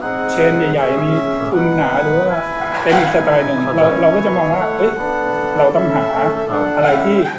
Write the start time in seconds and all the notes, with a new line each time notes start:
0.00 C4 D#4 G#4 F#5
0.77 C#4 E5
1.52 B3 D#4 B4 F#5
2.28 E4 G#5
3.06 D#4
3.82 C#4 C#5
4.21 B3
4.57 A3 F#5
4.96 B3 D4 A4
5.71 C#4 E4 E5
6.11 A3 C#4
6.47 D4 F#5
6.87 C#4 E4 E5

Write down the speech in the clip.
เชนใหญ่ ๆ มีทุนหนาหรือว่าเป็นอีกสไตล์หนึ่งเข้าใจเราเราก็จะมองว่าเอ้ยเราต้องหาอ่าอะไรที่